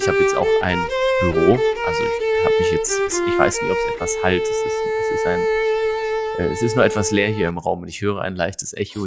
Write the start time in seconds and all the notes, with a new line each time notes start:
0.00 G4
0.42 A4
0.69 A#4
0.89 C5
1.32 G4
1.56 A4
1.75 A#4
2.19 A4
2.88 G4
3.12 F4
3.53 A#4
3.98 A4